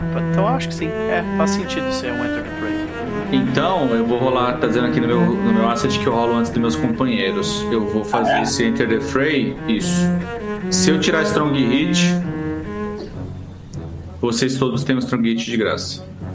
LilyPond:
\new Staff \with { instrumentName = "cello" } { \time 4/4 \tempo 4 = 147 e2 a4 g4 | c'4 d'4 dis'4 ais8 gis8 | g8 gis8 ais4 ais,4 dis4~ | dis8 f8 g4 gis4 ais4 |
dis4 gis2. | cis2.~ cis8 dis8 | f4 ais8 gis8 fis4 gis4 | cis4 f4 dis4 gis4 | }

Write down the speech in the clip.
para- Então eu acho que sim, é, faz sentido ser um Enter the Fray. Então, eu vou rolar, tá dizendo aqui no meu, no meu asset que eu rolo antes dos meus companheiros. Eu vou fazer esse Enter the Fray, isso. Se eu tirar Strong Hit, vocês todos têm um Strong Hit de graça.